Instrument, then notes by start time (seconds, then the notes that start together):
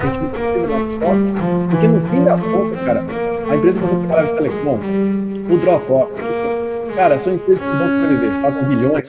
double bass
0.00 C4
0.36 A#3
0.67 A3
1.03 G3
1.39 F3
1.72 E3
2.07 F3
2.41 A3
2.74 C4
3.10 A#3
3.44 A3
3.80 F3
4.13 A#3
4.49 G#3
4.82 G3
5.49 G#3
6.20 A#3
6.89 G#3
7.58 C#4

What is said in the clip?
que a gente precisa das nossas costas porque no fim das contas, cara, a empresa que você trabalhava de telecom, o Dropbox, que foi, cara, são empresas que vão sobreviver, fazem bilhões,